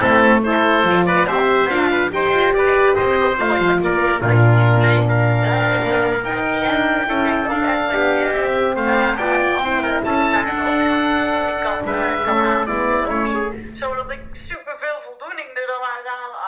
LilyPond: <<
  \new Staff \with { instrumentName = "oboe" } { \time 4/4 \tempo 4 = 142 a'4 c''4. d''8 e''4 | f''4 g''4 d''4 dis''4 | f''4 d''4 ais'2 | f''2~ f''8. g''4~ g''16~ |
g''4.~ g''16 f''2 e''16~ | e''8. f''4 g''2 a''16~ | a''8. fis''2.~ fis''16 | e''2 d''4 cis''4 | }
  \new Staff \with { instrumentName = "trumpet" } { \time 4/4 e'4 a'4. b'8 c''4~ | c''8 b'8 c''4 b'4 c''4~ | c''4 ais'4 f'2 | ais'1~ |
ais'8. a'2 g'4~ g'16~ | g'8. c''4 d''4 c''8 ais'8 a'16~ | a'1 | b'4 a'4 e'4. gis'8 | }
  \new Staff \with { instrumentName = "horn" } { \time 4/4 c'4 e'4 f'4 g'4 | f'4 g'2. | f'2 d'2~ | d'2~ d'8. dis'4~ dis'16~ |
dis'8. e'4 d'2 c'16~ | c'4.~ c'16 f'4 e'4~ e'16~ | e'8. d'2.~ d'16~ | d'4 cis'4 b4 cis'4 | }
  \new Staff \with { instrumentName = "double bass" } { \time 4/4 a2 f4 c'4 | d'4 dis'8 f'8 g'4 c'4 | a8 f8 ais4 ais,2~ | ais,4.~ ais,16 ais4 dis'4 d'16~ |
d'8. cis'4 d'4 b4 c'16~ | c'8. a4 b4 c'4 cis'16~ | cis'8. d'2.~ d'16 | gis4 a4 gis4 a4 | }
>>